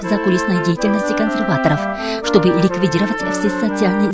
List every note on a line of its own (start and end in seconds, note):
0.00 0.74 A3
0.00 0.48 E4
0.00 0.74 A4
0.00 0.75 C5
0.51 0.75 F4
0.74 1.22 B3
0.74 0.99 E4
0.74 2.22 G4
0.74 1.25 D5
0.99 1.47 D4
1.24 1.72 C4
1.24 2.21 E5
1.49 1.73 C4
1.73 1.97 G3
1.73 1.96 A#3
1.96 2.21 A3
1.96 2.20 C4
2.21 2.66 A#3
2.21 2.46 D4
2.21 2.45 F4
2.21 2.68 D5
2.45 2.67 E4
2.45 2.69 G4
2.66 3.15 F3
2.66 2.92 F4
2.66 3.66 A4
2.66 3.17 C5
2.92 3.16 D#4
3.17 3.66 F#3
3.17 4.11 D4
3.17 3.42 D5
3.43 3.66 C5
3.66 4.11 G3
3.66 4.11 G4
3.66 4.11 A#4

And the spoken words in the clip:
закулисной деятельности консерваторов, чтобы ликвидировать все социальные